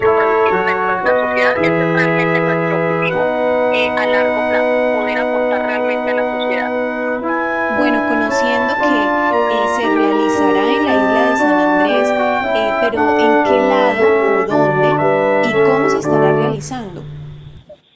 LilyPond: <<
  \new Staff \with { instrumentName = "trumpet" } { \time 4/4 \tempo 4 = 116 cis''2 dis''4 e''4~ | e''2 fis''2~ | fis''1~ | fis''2 gis''2 |
a''2 ais''4~ ais''16 g''16 ais''8~ | ais''4 a''2 g''4~ | g''4 fis''4 e''2 | d''4 e''2 d''4 | }
  \new Staff \with { instrumentName = "horn" } { \time 4/4 a'2 b'2~ | b'1~ | b'1~ | b'1 |
cis''4 d''2 ais'4~ | ais'4 dis''4 d''2 | e''4 a'4 b'4 a'8 g'8 | fis'4 b'4 a'8 g'8 fis'4 | }
  \new Staff \with { instrumentName = "trombone" } { \time 4/4 e'4 fis'2 gis'4~ | gis'2 dis'2~ | dis'1~ | dis'2 e'2~ |
e'4 f'2 g'4~ | g'2 fis'4 g'8 fis'8 | e'4 d'2 cis'4 | d'2 cis'4 a4 | }
  \new Staff \with { instrumentName = "tuba" } { \time 4/4 a4 fis4 b4 e4~ | e2 b2~ | b1~ | b2 e'4 d'4 |
cis'4 d'4 ais4 dis'4 | d'4 c'4 d'4 b4 | cis'4 d'4 g4 a4 | d4 g4 a4 d4 | }
>>